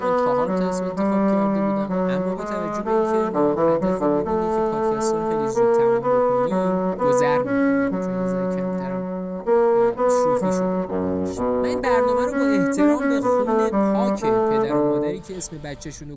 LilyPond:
\new Staff \with { instrumentName = "bassoon" } { \time 4/4 \tempo 4 = 127 b4 fis4 g2 | fis4 gis4 a4 d8 e8 | fis8 d8 a2~ a8. ais16~ | ais8. b4 fis4 b4 cis'16~ |
cis'8. fis2.~ fis16 | ais4 b4 fis4 fis,4 | b,4 b4 cis'4 d'8 cis'8 | b8 a8 g4 a4 d4 | }